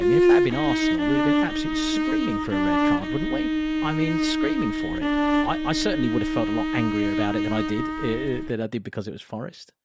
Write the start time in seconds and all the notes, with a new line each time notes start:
0.00 F4
0.51 D#4
0.98 D4
1.48 D#4
2.50 D4
3.02 D#4
5.01 D4
5.47 D#4